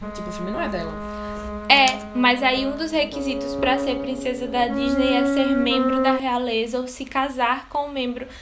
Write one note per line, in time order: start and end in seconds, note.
0.00 3.10 G#3
3.10 4.66 C#3
4.66 5.68 C#4
5.68 6.20 C4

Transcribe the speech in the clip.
Tipo, o filme não é dela. É, mas aí um dos requisitos para ser princesa da Disney é ser membro da realeza ou se casar com um membro.